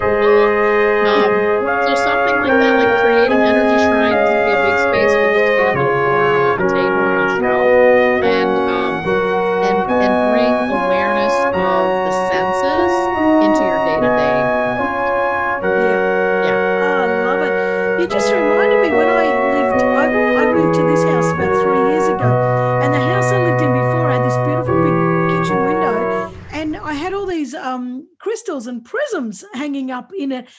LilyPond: <<
  \new Staff \with { instrumentName = "trumpet" } { \time 4/4 \tempo 4 = 73 dis''2 f''4 g''4 | gis''4 f''4 dis''4 cis''4 | ais'4 dis''4 fis''2 | gis''2 ais''2~ |
ais''4 gis''2 fis''4~ | fis''2 e''2 | dis''4 cis''2 dis''4~ | dis''2 cis''2 | }
  \new Staff \with { instrumentName = "horn" } { \time 4/4 c''2 cis''2 | dis''4. cis''4 c''8 gis'4 | fis'2. ais'4 | dis''4 cis''2. |
dis''2 cis''2~ | cis''2 b'4 cis''4~ | cis''8 b'4. ais'4 b'4~ | b'2. ais'4 | }
  \new Staff \with { instrumentName = "trombone" } { \time 4/4 gis'2. ais'4 | gis'2~ gis'8. fis'16 f'4 | cis'4 b4 cis'4 fis'4~ | fis'4 f'4 fis'2~ |
fis'2 f'4 ais'4~ | ais'2 gis'4 fis'4~ | fis'8 gis'16 a'16 gis'4 fis'2~ | fis'2 g'4 fis'8 e'8 | }
  \new Staff \with { instrumentName = "tuba" } { \time 4/4 gis2 cis'4 c'8 ais8 | c'4 cis'4 gis4 cis4 | fis4 b4 ais4 fis4 | b4 cis'4 fis4 fis'8 f'8 |
dis'8 cis'8 b4 cis'4 fis4~ | fis2 gis4 ais4 | b4 e4 fis4 b,4~ | b,2 e4 fis4 | }
>>